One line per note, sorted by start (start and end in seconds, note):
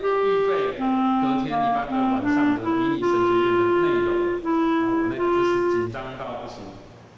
0.00 0.73 G4
0.77 1.48 C4
1.48 1.84 A#3
1.88 2.21 C4
2.21 2.57 D4
2.62 2.98 E4
2.98 4.41 F4
4.41 5.14 E4
5.16 5.89 F4